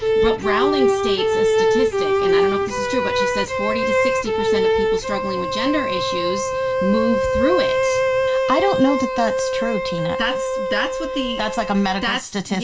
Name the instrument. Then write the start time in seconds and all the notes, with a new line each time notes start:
violin
0.00 A4
0.41 G4
1.16 A4
1.91 G4
2.69 B4
3.48 C5
4.25 A4
5.02 C5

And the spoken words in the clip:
But Rowling states a statistic, and I don't know if this is true, but she says 40 to 60% of people struggling with gender issues move through it. I don't know that that's true, Tina. That's that's what the that's like a medical statistic.